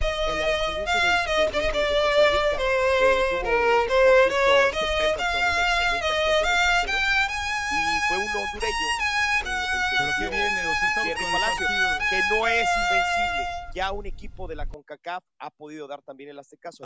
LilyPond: \new Staff \with { instrumentName = "violin" } { \time 4/4 \tempo 4 = 140 dis''2 f''4 dis''8 d''16 dis''16 | d''2 c''2 | ais'4 c''4 cis''4 dis''4 | f''2 dis''4 f''4 |
g''4 gis''2. | ais''4 gis''4 fis''2 | gis''2 ais''4 fis''4 | gis''4 f''2. | }